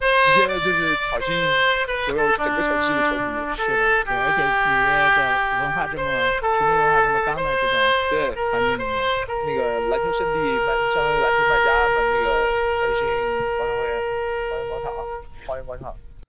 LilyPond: \new Staff \with { instrumentName = "oboe" } { \time 4/4 \tempo 4 = 126 c''4 d''4. c''4. | b'8 a'8 d'2~ d'8 a'8~ | a'8 g'2.~ g'8~ | g'8 c''4 a'2 c''8~ |
c''4. ais'4 c''4 ais'8~ | ais'1~ | ais'1~ | ais'1 | }